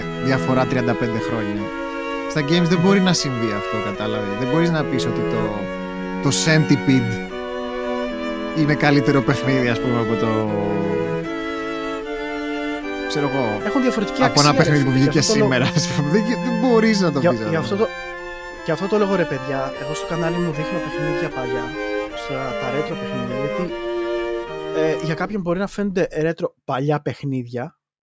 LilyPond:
<<
  \new Staff \with { instrumentName = "violin" } { \time 4/4 \tempo 4 = 76 e''4 b'4 cis''4 dis''4 | e''4 dis''4 cis''2 | fis''4~ fis''16 d''2 cis''8 d''16~ | d''16 e''4 b'4 e''4 f''8.~ |
f''16 g''4 e''8 f''8 g''4 a''8.~ | a''2~ a''8 g''8 a''4~ | a''4 ais''4 gis''4 g''4 | f''4 dis''8 c''8 d''4 dis''4 | }
  \new Staff \with { instrumentName = "violin" } { \time 4/4 gis'2 ais'4 b'4 | cis''4 b'4 gis'4 ais'4~ | ais'4~ ais'16 fis'4 e'4.~ e'16~ | e'16 a'4 gis'4 a'4.~ a'16~ |
a'16 g'2 c''4.~ c''16~ | c''1 | d''2 c''4 ais'8 c''8 | d''4 dis''4 ais'2 | }
  \new Staff \with { instrumentName = "viola" } { \time 4/4 b4 e'2 fis'4~ | fis'2 e'4 cis'4~ | cis'4~ cis'16 b2 a8 b16~ | b16 cis'8 d'8 e'2 d'8.~ |
d'4~ d'16 c'8 d'8 e'4 f'8.~ | f'1~ | f'4 g'8 f'8 dis'8 f'8 g'8 gis'8 | ais'4. gis'16 g'16 f'4 g'4 | }
  \new Staff \with { instrumentName = "cello" } { \time 4/4 e4 e'8 dis'8 cis'4 b4 | ais4 b4 e4 fis4~ | fis4~ fis16 b4 gis4 a8.~ | a16 a,4 e4 cis'4 d'8.~ |
d'16 b4 c'4 c4 f8.~ | f2 f'4. e'8 | d'8 c'8 ais4 c'8 d'8 dis'4 | ais8 gis8 g8 gis8 ais4 dis4 | }
>>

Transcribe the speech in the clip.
διαφορά 35 χρόνια. Στα games δεν Μμμ. μπορεί να συμβεί αυτό, κατάλαβες. Δεν μπορείς να πεις ότι το, το Centipede είναι καλύτερο παιχνίδι, ας πούμε, από το... Ξέρω εγώ, Έχουν διαφορετική από αξία. ένα ρε παιχνίδι που φίλε, γι' βγήκε αυτό το λόγο- σήμερα. ας πούμε. Δεν, γι- δεν μπορείς να το Για, πεις για αυτό. αυτό το, και αυτό το λόγο ρε παιδιά, εγώ στο κανάλι μου δείχνω παιχνίδια παλιά, στα, τα retro παιχνίδια, γιατί ε, για κάποιον μπορεί να φαίνονται retro παλιά παιχνίδια,